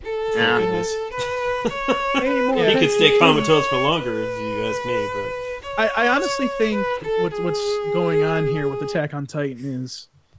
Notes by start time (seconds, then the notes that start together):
0.04 A4
1.10 B4
1.69 C#5
2.24 B4
2.54 A4
2.79 G#4
3.35 C#5
3.92 B4
5.63 C#5
6.71 B4
7.04 A4
7.30 G#4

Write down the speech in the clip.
Thank Yeah. goodness. Pay more Yeah. he could attention stay to- comatose for longer if you ask me, but I, I honestly think what's what's going on here with Attack on Titan is